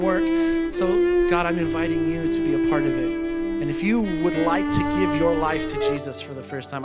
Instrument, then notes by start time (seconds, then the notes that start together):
viola
0.01 E4
0.73 F4
1.45 E4
4.03 D#4
4.51 D4
5.47 D#4
5.72 G#4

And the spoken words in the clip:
work. So, God, I'm inviting you to be a part of it. And if you would like to give your life to Jesus for the first time,